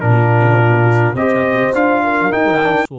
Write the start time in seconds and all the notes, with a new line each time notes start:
0.00 A#2 D4 F4 A#4
1.14 C4 G4 C5 D#5
1.73 D4 F4 F5
2.03 A#4
2.30 D#4 G5
2.62 D4